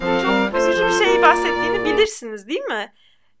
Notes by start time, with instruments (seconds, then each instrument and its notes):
0.00 bassoon F3, viola C4, saxophone A4, oboe F5
0.24 bassoon G3, saxophone A#4
0.51 bassoon A3, viola F4, saxophone C5, oboe C5
0.74 bassoon F3, saxophone A4
1.03 bassoon A#3, saxophone A#4, oboe D5
1.53 bassoon A#2
1.80 saxophone G#4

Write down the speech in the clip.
çok üzücü bir şeyi bahsettiğini bilirsiniz değil mi?